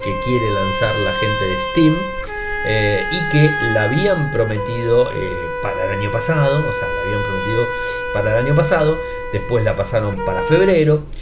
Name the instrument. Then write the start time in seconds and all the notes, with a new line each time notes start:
oboe
0.00 C5
2.26 G#4
4.55 B4
10.16 A#4